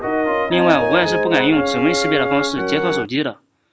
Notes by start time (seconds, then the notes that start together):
0.00 D#4 F#4 A#4 D#5
0.26 C#4 F4
0.49 C4 D#4 D#5 G#5
0.76 A#3 C#5
1.03 G#3 C5
1.29 F#5
1.51 C#4 G#4 F5
2.55 F#3 A#4 F#5